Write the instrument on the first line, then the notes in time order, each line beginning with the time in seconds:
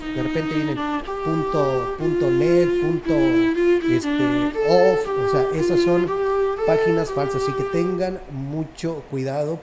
viola
0.00 D#4
0.76 D4
1.06 G4
2.00 F4
3.05 E4
3.55 F4
3.81 E4
4.02 D4
4.54 A4
5.04 G4
5.59 F4
6.07 G4
6.57 A4
7.06 G4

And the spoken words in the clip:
porque de repente vienen punto, punto net, punto este, off, o sea, esas son páginas falsas, así que tengan mucho cuidado